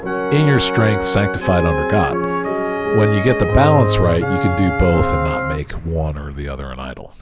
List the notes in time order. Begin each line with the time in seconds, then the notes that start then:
0.00 F#3 C#4 A#4 F#5
1.39 C4 G#4 G#5
2.08 F3 C#4 C#5
2.43 F#3 D#5
2.84 G#3
3.47 G#2 C4
4.18 C#3 C#4 F5
4.91 C4